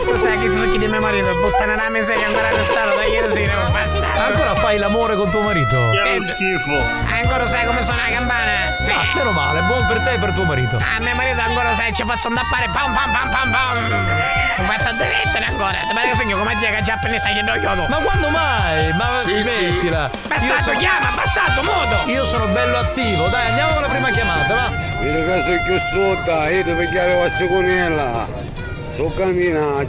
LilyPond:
\new Staff \with { instrumentName = "violin" } { \time 4/4 \tempo 4 = 68 fis'4 b'4 cis''2 | dis''2 e''4 fis''4 | f''4 fis''2.~ | fis''8 a''4 ais''4 a''8 g''8 f''8~ |
f''8 g''4 a''4 gis''8 g''4~ | g''2. gis''4 | g''8 f''8 dis''4 f''4 g''4 | f''2 g''2 | }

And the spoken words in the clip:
scusa, che sono chi di mio marito, buttana la miseria ancora arrestato da ieri sera, un bastardo. Ancora fai l'amore con tuo marito? Che schifo. Ancora sai come suona la campana? Ah, meno male, buon per te e per tuo marito. Ah, mio marito ancora sai, ci faccio andappare pam pam pam pam pam. Non faccio a devettere ancora. Ti pare che sogno come dire che già appena stai facendo io Ma quando mai? Ma Sì, smettila. Io Bastardo, sono- chiama, bastardo, modo. Io sono bello attivo. Dai, andiamo con la prima chiamata, va. Vedi che sono più sotto, io devo pigliare la seconella. So cammina,